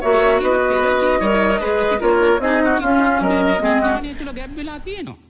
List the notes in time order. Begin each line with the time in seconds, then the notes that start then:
0.00 A#3 F#4 C#5 E5
0.41 B3 B4 D#5
1.19 G3 A#4 C#5
1.59 G#3 G#4 B4
1.99 A#3 F4 A#4 C#5
2.38 C4 D#4 G#4 D#5
2.64 F#4
2.80 C#4 F4 F5
3.20 F#3 A#4 D#5
3.58 G#3 C4 G#4
3.81 F#4